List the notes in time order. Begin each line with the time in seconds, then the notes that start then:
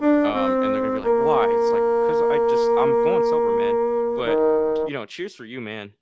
0.00 D4
0.33 C4
1.03 A#3
4.24 D#3